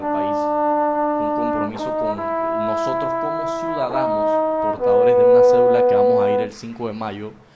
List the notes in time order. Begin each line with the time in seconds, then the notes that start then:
0.00 D4
1.78 D#4
2.16 E4
3.92 D#4
4.77 B3